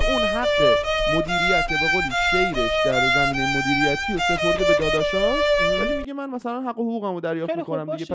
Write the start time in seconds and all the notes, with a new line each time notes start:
0.00 D#5
0.42 D5
0.83 D#5
1.27 F5
1.68 G5
2.10 F5
2.54 D#5
2.92 F5
3.33 G5
4.18 F5
4.37 D#5
4.59 D5
4.81 D#5
4.99 D5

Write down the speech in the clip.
اون حق مدیریت یا به قولی شیرش در زمینه مدیریتی و سپرده به داداشاش. ولی میگه من مثلا حق و حقوقم رو دریافت می‌کنم دیگه.